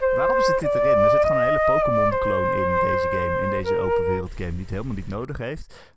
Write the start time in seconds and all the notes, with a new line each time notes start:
0.00 C5
0.63 D5
1.23 D#5
1.83 D5
2.10 C5
3.64 A#4